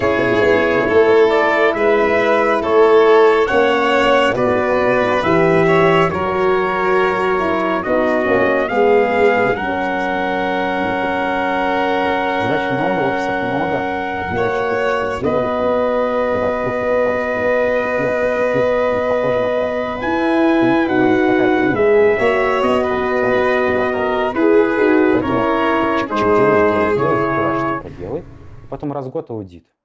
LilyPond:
<<
  \new Staff \with { instrumentName = "trumpet" } { \time 4/4 \tempo 4 = 69 cis''4. d''8 e''4 cis''4 | fis''4 d''4 e''4 cis''4~ | cis''4 dis''4 f''4 fis''4~ | fis''1~ |
fis''4. dis''2~ dis''8~ | dis''2. gis''4 | fis''4 e''4 dis''2 | b'4 cis''4 c''4 cis''4 | }
  \new Staff \with { instrumentName = "violin" } { \time 4/4 gis'4 a'4 b'4 a'4 | cis''4 b'4. cis''8 ais'4~ | ais'4 fis'4 gis'4 ais'4~ | ais'1~ |
ais'8 cis''4 b'2~ b'8~ | b'1~ | b'4. cis''8. b'4~ b'16 ais'8 | gis'4 ais'4 gis'2 | }
  \new Staff \with { instrumentName = "horn" } { \time 4/4 e'1 | cis'4 fis'4 g'4 fis'4~ | fis'8 e'8 dis'8 cis'8 b4 cis'4~ | cis'1~ |
cis'8 fis'2.~ fis'8~ | fis'2. e'4 | fis'4 gis'8 fis'2~ fis'8 | gis'8 fis'8 e'4 dis'4 e'4 | }
  \new Staff \with { instrumentName = "tuba" } { \time 4/4 cis'8 b8 a4 gis4 a4 | ais4 b4 e4 fis4~ | fis4 b8 ais8 gis4 fis4~ | fis1~ |
fis8 ais4 b2~ b8~ | b2. e'4 | dis'4 gis8 ais8 b2 | e'8 dis'8 cis'4 gis4 cis4 | }
>>